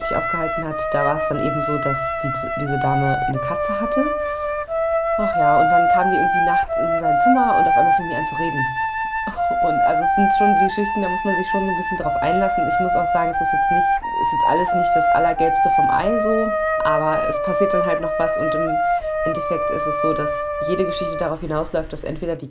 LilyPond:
\new Staff \with { instrumentName = "flute" } { \time 4/4 \tempo 4 = 90 e''4 dis''4 e''2 | fis''4 d''2 e''4 | f''4 g''4 e''8 f''8 g''4 | a''2 f''4 g''4 |
a''2 f''2 | g''4 ais''4 f''4 g''4 | dis''2 d''4 dis''4 | f''8 dis''8 d''2. | }